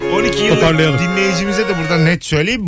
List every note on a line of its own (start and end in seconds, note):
0.00 0.69 C#3
0.00 0.35 F4
0.00 0.70 G#4
0.00 0.37 C#5
0.35 0.71 F#4
0.35 0.71 D#5
0.70 1.06 C#4
0.70 1.44 G#4
0.70 2.14 C#5
0.70 1.43 F5
1.10 1.41 C4
1.41 2.12 A#3
1.41 2.14 A#4
1.41 2.14 F#5